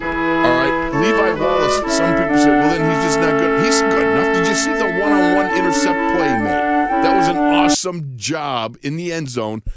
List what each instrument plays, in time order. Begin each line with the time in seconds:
0.00 bassoon E3, clarinet E4, oboe G#4, flute B4
0.91 bassoon A3, oboe A4, flute C#5
1.35 bassoon G#3, clarinet F#4, oboe B4, flute D5
1.81 bassoon C#4, clarinet E4, oboe A4, flute E5
2.27 bassoon D4, clarinet D4, flute F#5
2.75 bassoon A3, clarinet C#4, flute E5
5.02 bassoon D4, clarinet D4, flute F#5
5.48 bassoon C#4, clarinet E4, flute A5
5.70 clarinet D4
5.94 clarinet E4
6.18 flute G5
6.38 bassoon D4, clarinet D4, flute F#5
6.88 bassoon C#4, clarinet E4, flute G5
7.32 bassoon D4, clarinet D4, flute F#5